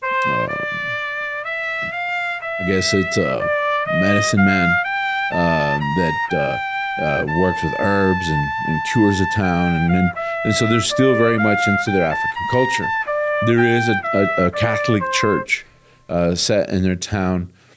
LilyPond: \new Staff \with { instrumentName = "trumpet" } { \time 4/4 \tempo 4 = 124 c''4 d''2 e''4 | f''4 e''2 d''4 | dis''4 f''4 g''4 a''4 | ais''4 g''2 a''4~ |
a''2.~ a''8 g''8~ | g''8 f''8 e''4. d''4 f''8~ | f''8 g''8 a''8 ais''4 a''8 d''4 | g''4 e''4 d''4 c''4 | }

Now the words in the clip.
uh, i guess it's a medicine man um, that uh, works with herbs and, and cures the town. And, and, and, so they're still very much into their African culture. There is a, a, a Catholic church uh, set in their town,